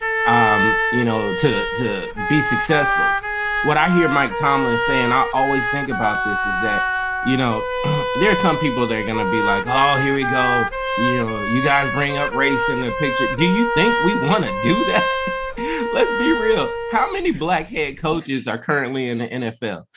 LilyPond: \new Staff \with { instrumentName = "oboe" } { \time 4/4 \tempo 4 = 112 a'2 ais'2 | gis'4 g'4 gis'4 f'4 | ais'2 gis'4 fis'4~ | fis'2 b'2~ |
b'4 ais'4 gis'4 g'4 | c''4 cis''4. c''8 ais'4 | c''4 ais'2 c''4~ | c''4 ais'2. | }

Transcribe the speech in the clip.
um, you know, to to be successful. What I hear Mike Tomlin saying, I always think about this is that you know, there are some people that are going to be like, oh, here we go. You know, you guys bring up race in the picture. Do you think we want to do that? Let's be real. How many black head coaches are currently in the NFL?